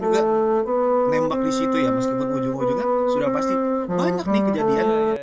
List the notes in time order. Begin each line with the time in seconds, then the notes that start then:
0.00 A3
0.64 B3
1.29 C4
2.57 B3
3.23 C4
3.87 F3
4.25 G3
4.57 A3